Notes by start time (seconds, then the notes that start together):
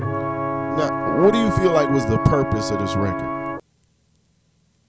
0.00 C#3 C#4 E4 C#5